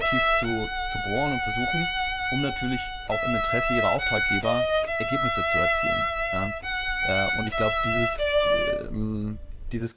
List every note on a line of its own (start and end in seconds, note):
0.00 0.44 E5
0.44 3.08 F#5
3.10 3.98 E5
3.98 4.42 F#5
4.43 4.86 D#5
4.86 6.62 E5
6.62 7.50 F#5
7.51 8.17 E5
8.18 8.84 D5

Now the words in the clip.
tief zu, zu bohren und zu suchen, um natürlich auch im Interesse ihrer Auftraggeber Ergebnisse zu erzielen. Ja? Äh, und ich glaube, dieses, ähm, dieses